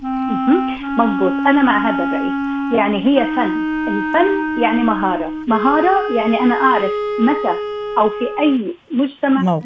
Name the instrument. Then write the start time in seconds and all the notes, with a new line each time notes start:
clarinet
0.00 C4
0.79 C#4
3.12 D#4
5.47 G#4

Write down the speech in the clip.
مظبوط. أنا مع هذا الرأي. يعني هي فن. الفن يعني مهارة. مهارة يعني أنا أعرف متى أو في أي مجتمع موقف.